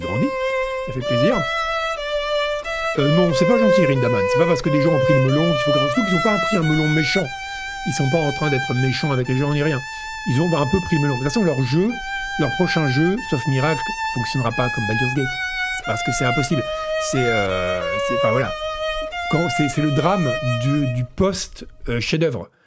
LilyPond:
\new Staff \with { instrumentName = "violin" } { \time 4/4 \tempo 4 = 91 c''4. d''8 e''4 d''4 | e''8 d''8 c''4 b'4 c''4 | d''4 e''4 fis''4 g''4~ | g''2 a''2~ |
a''2 g''2 | a''2 gis''4 fis''4 | f''4 dis''4 f''8 dis''8 cis''4 | dis''4 f''4 dis''2 | }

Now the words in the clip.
grandit, ça fait plaisir. Euh, non, c'est pas gentil, Rindaman. C'est pas parce que des gens ont pris le melon qu'il faut que. Surtout qu'ils n'ont pas pris un melon méchant. Ils sont pas en train d'être méchants avec les gens ni rien. Ils ont un peu pris le melon. De toute façon, leur jeu, leur prochain jeu, sauf miracle, fonctionnera pas comme Baldur's Gate. C'est parce que c'est impossible. C'est, euh, enfin voilà, c'est, le drame du, post euh, chef-d'œuvre.